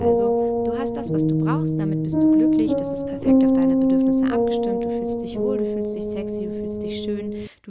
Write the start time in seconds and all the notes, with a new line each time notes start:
0.00 A#3
1.05 D#3
2.12 D#4
2.67 C#4
3.24 C4
4.30 A#3
5.34 G#3